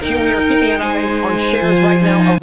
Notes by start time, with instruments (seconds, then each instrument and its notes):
0.00 viola D#4, cello D#4, violin A#4 G5
0.81 cello G#3, violin C5 G#5
1.60 cello F3, viola F4
2.01 viola D#4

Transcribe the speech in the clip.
Chu. We are keeping an eye on shares right now of